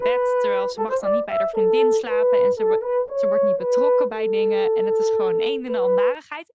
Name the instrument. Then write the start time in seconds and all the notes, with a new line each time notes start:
horn
0.00 B4
0.76 A4
0.89 C5
1.03 D5
1.29 E5
1.54 A4
2.06 B4
2.57 A4
2.81 B4
3.08 C#5
3.59 B4
4.10 A4
5.65 B4